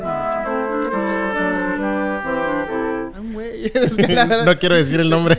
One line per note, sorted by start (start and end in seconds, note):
0.00 0.44 G#3
0.00 0.45 B3
0.00 0.91 E4
0.00 0.44 E5
0.44 0.88 A3
0.44 0.67 C4
0.44 1.32 C5
0.67 0.90 D4
0.91 1.36 G3
0.91 1.31 E4
0.91 1.80 A4
1.31 2.19 D4
1.31 1.54 D5
1.38 1.77 F#3
1.55 1.76 C5
1.76 2.21 G3
1.76 3.13 G4
1.76 2.20 B4
2.21 2.67 E3
2.21 2.43 C4
2.21 2.66 C5
2.43 2.65 D4
2.66 3.11 C3
2.66 3.11 E4
2.66 3.10 A4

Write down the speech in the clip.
Y de que no, hay que descalabrar a, un güey. Descalabrar- No quiero decir el nombre.